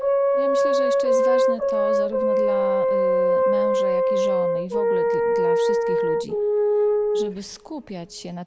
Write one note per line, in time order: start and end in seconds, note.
0.00 1.04 C#5
1.04 1.56 C5
1.58 2.10 C#5
2.11 4.70 C5
4.70 6.27 A#4
6.28 7.33 G#4